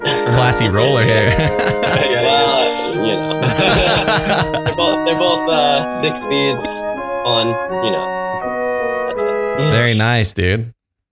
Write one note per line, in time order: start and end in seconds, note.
0.00 0.73 G#3
0.00 0.73 D4
0.00 0.71 F4
0.00 0.72 A#4
0.71 1.44 G3
0.71 2.19 D#4
0.71 1.42 A#4
0.71 1.27 D#5
1.29 2.92 F5
1.42 2.18 G#3
1.42 2.16 C5
2.18 2.90 A#3
2.18 2.93 D4
2.18 4.74 A#4
2.90 4.73 D#3
2.90 4.77 D#4
2.90 4.38 G5
4.39 5.49 A#5
4.75 5.50 D#4
4.75 6.21 F#4
4.75 6.21 D#5
5.50 6.22 B3
5.50 7.70 G#5
6.21 6.94 G#3
6.21 6.57 F4
6.21 6.59 B4
6.59 6.96 D#4
6.59 6.96 D#5
6.94 7.67 C#4
6.94 7.68 F4
6.94 8.41 C#5
7.68 8.41 F#3
7.68 9.14 F#4
7.68 8.41 A#5
8.41 8.79 B3
8.41 9.86 B4
8.41 9.14 D#5
8.79 9.13 A#3
9.13 9.86 G#3
9.13 9.86 G#4
9.13 9.86 E5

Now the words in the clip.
Classy roller here. yeah, yeah. well, you know, they're both they're both uh, six speeds, fun. You know, that's it. Very nice, dude.